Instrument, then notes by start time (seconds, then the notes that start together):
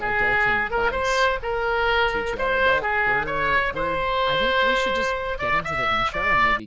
oboe
0.00 G#4
0.71 A#4
0.91 C5
1.42 A#4
2.38 C5
2.81 G#4
3.26 C#5
3.75 C5
5.38 D5
5.64 E5
6.12 D5